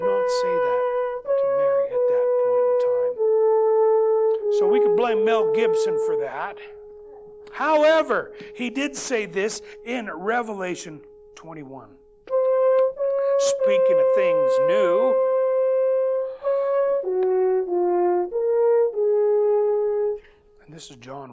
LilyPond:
\new Staff \with { instrumentName = "horn" } { \time 4/4 \tempo 4 = 95 b'2 cis''4 b'4~ | b'4 a'2 gis'4 | a'2 gis'2~ | gis'1~ |
gis'2.~ gis'8 c''8~ | c''8 cis''4 c''2~ c''8~ | c''2 cis''4 fis'4 | f'4 ais'4 gis'2 | }